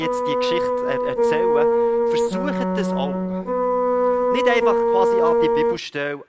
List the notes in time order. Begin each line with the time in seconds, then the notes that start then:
0.00 B3
1.15 A#3
2.30 F#3
3.44 B3
4.58 A#3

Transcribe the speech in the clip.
jetzt die Geschichte er erzähle, versucht das auch. Nicht einfach quasi an die Bibelstelle,